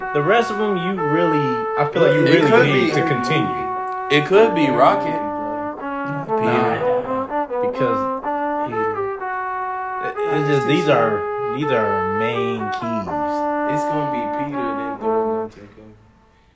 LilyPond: \new Staff \with { instrumentName = "trombone" } { \time 4/4 \tempo 4 = 124 fis'2 a'2 | b'4 a'8 g'8 fis'2~ | fis'4 d'2. | cis'4 a4 b8 c'8 d'8 b8 |
c'4 d'4 a'8 g'8 fis'4~ | fis'4 gis'2. | a'4. g'8 fis'8 e'8 d'4~ | d'2 cis'4 a4 | }